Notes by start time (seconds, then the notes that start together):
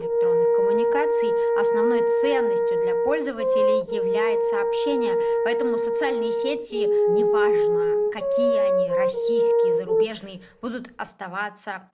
0.00 A#4
3.36 C5
3.87 A#4
6.70 G#4
8.18 C#5
8.88 C5
9.13 A#4
9.87 A4